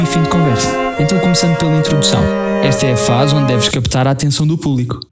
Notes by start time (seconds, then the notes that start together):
0.00 C#4 F4 G#4 F5
0.47 C4
0.92 A#3 A#4 C#5
1.85 G3 D#5
2.77 G#3 G#4